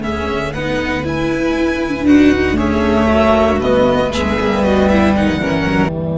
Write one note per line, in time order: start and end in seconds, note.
0.00 0.51 C#4
0.00 0.53 C#4
0.00 0.53 G#4
0.00 0.53 E5
0.53 1.03 B3
0.53 1.02 D#4
0.53 2.56 B4
0.53 1.04 F#5
1.02 2.05 E4
1.02 2.06 E4
1.02 2.06 G#5
2.05 2.56 D#4
2.05 2.57 F#4
2.05 2.58 F#5
2.56 3.07 C#4
2.56 3.07 G#4
2.56 3.59 C#5
2.56 3.61 E5
3.07 3.61 A#3
3.07 4.10 F#4
3.59 4.12 B3
3.59 5.38 B4
3.59 4.12 D#5
4.13 4.39 G#3
4.13 4.63 G#4
4.13 4.63 E5
4.40 4.63 A#3
4.63 5.14 B3
4.63 4.89 F#4
4.63 4.88 D#5
4.88 5.15 E4
4.88 5.13 E5
5.15 5.37 D#3
5.15 5.40 D#4
5.15 5.89 F#5
5.37 5.63 E3
5.37 5.89 C#4
5.37 5.89 A#4
5.65 5.89 F#3